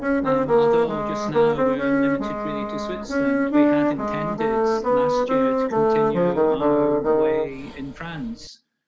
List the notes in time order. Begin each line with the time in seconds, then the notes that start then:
0.00 C#4
0.25 C4
0.47 A#3
0.87 G#3
1.33 A#3
1.56 C4
1.76 C#4
2.19 G#3
3.08 C#4
3.50 D4
3.97 G#3
4.37 A3
4.83 B3
5.27 C4
5.70 A3
6.13 F3
6.34 D#3
6.58 D3
7.03 D#3